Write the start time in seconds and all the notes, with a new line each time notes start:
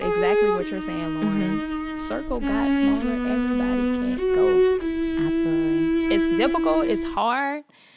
0.00 G#4
0.60 D#4
2.40 C#4
3.01 B3
4.18 F#4
4.81 E4